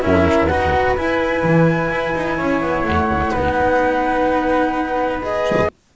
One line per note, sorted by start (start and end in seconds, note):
0.00 0.49 C#4
0.00 0.47 E4
0.00 0.49 A#4
0.00 0.46 E5
0.46 0.97 D#4
0.46 0.96 F#4
0.46 2.37 B4
0.46 0.94 F#5
0.97 3.32 E4
0.97 1.43 E4
0.97 2.85 G#5
1.43 1.90 E3
1.91 2.14 E4
2.15 2.39 D#4
2.37 2.61 C#4
2.37 3.31 C#5
2.61 2.83 B3
2.83 3.31 A3
2.83 5.21 F#5
3.31 5.69 B3
3.31 5.21 D#4
3.31 5.67 B4
5.22 5.69 G#4
5.22 5.69 D#5